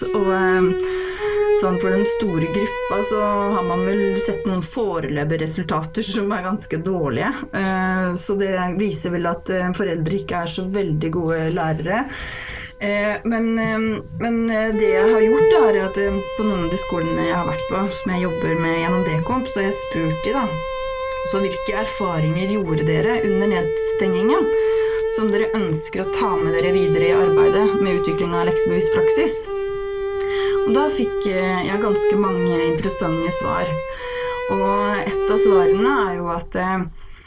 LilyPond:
\new Staff \with { instrumentName = "viola" } { \time 4/4 \tempo 4 = 53 fis'4 gis'8 ais'8 b'4 ais'4 | b'1~ | b'1~ | b'4 a'4 c''2 |
b'4 c''2. | a'2. g'4~ | g'4 a'4 g'2 | gis'8 ais'8 c''4 b'4 g'4 | }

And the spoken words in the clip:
Og um, sånn for den store gruppa så har man vel sett noen foreløpige resultater som er ganske dårlige. Uh, så det viser vel at uh, foreldre ikke er så veldig gode lærere. Eh, men, eh, men, eh, det jeg har gjort, er at på noen av de skolene jeg har vært på, som jeg jobber med gjennom Dekomp, så har jeg spurt de da. Så hvilke erfaringer gjorde dere under nedstengingen som dere ønsker å ta med dere videre i arbeidet med utvikling av leksebevisst praksis? Og da fikk jeg ganske mange interessante svar. Og et av svarene er jo at